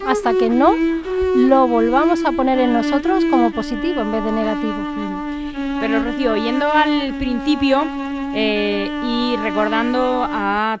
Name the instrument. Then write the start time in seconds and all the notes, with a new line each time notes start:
viola
0.00 G#4
0.23 F#4
0.51 E4
1.05 F#4
1.50 E4
2.53 D4
3.03 E4
3.52 D4
5.54 C#4
6.04 D4
7.07 C#4
8.54 D4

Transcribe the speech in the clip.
hasta que no lo volvamos a poner en nosotros como positivo en vez de negativo. Pero Rocío, yendo al principio eh, y recordando a